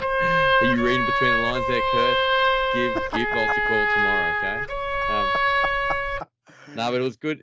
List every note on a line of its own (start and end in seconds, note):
0.00 0.76 C5
0.76 1.53 C#5
1.53 3.09 C5
3.12 4.68 G#4
4.68 6.21 C#5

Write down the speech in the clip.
Are you reading between the lines there, Kurt? Give give Bolt a call tomorrow, okay? Um, no, but it was good.